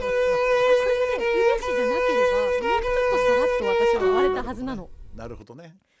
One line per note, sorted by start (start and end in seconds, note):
0.00 1.18 B4
1.18 1.58 A#4
1.61 2.61 B4
2.61 2.81 A#4
2.82 3.61 B4
3.61 4.00 A#4
4.00 4.40 F#4